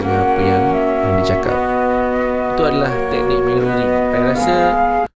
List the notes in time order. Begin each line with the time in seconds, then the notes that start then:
0.00 A#3 C#4 F#4 F#5
0.72 E5
1.46 B3 D#5
2.87 A#3 C#5
2.93 F#3
3.63 B3 D#5
4.34 G#3 G#4 F5